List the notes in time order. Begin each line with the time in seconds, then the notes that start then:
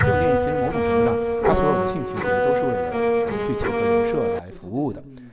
0.01 B3
0.71 A#3
1.47 F#3
2.22 B3
2.92 A#3
3.29 G#3
3.67 A#3